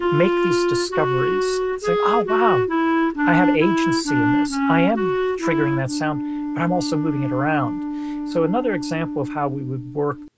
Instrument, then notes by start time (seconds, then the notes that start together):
clarinet
0.00 F4
0.89 F#4
1.81 G#4
2.25 F#4
2.67 E4
3.14 D4
3.58 E4
4.03 D4
4.48 C#4
4.93 F#4
5.38 E4
5.81 D4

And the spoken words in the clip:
make these discoveries, saying, oh, wow, I have agency in this. I am triggering that sound, but I'm also moving it around. So, another example of how we would work